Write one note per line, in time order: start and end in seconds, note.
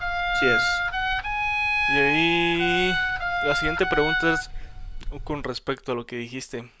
0.00 0.92 F5
0.92 1.22 F#5
1.23 2.59 G#5
2.59 3.19 F#5
3.19 3.80 F5
3.82 4.43 F#5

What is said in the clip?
Así es. Y ahí la siguiente pregunta es con respecto a lo que dijiste.